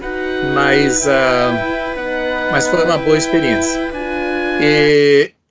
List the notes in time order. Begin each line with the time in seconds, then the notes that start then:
0.00 D#4 F#4 B4 F#5
0.96 E4 G5
1.95 B3 D#4 F#5
2.94 E4 G5
3.92 D4 F4 G#5